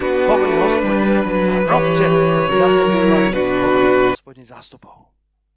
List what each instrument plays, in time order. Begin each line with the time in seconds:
0.00 cello B3, viola D4, violin F#4 B4
0.41 cello A3
0.82 cello G3, violin B4
1.24 cello F#3
1.65 cello E3, viola G4, violin C#5
2.49 cello F#3, viola F#4, violin A#4
2.91 viola E4
3.32 cello B2, viola D4, violin F#4 B4